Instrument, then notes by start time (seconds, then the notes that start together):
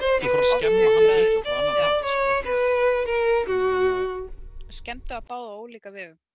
violin
0.00 C5
0.22 B4
0.61 A4
1.44 D5
2.02 C#5
2.44 B4
3.05 A#4
3.46 F#4